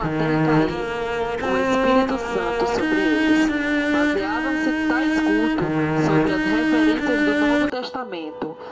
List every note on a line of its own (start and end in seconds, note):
0.03 0.69 D#3
0.69 1.39 A#3
1.40 2.09 C4
2.09 2.78 A#3
2.79 3.48 D#4
3.48 4.18 D4
4.18 5.58 D#4
5.60 6.27 D#3
6.27 6.97 D#4
6.99 7.69 D4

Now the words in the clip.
até cair o Espírito Santo sobre eles. Baseavam-se tais cultos sobre as referências do Novo Testamento,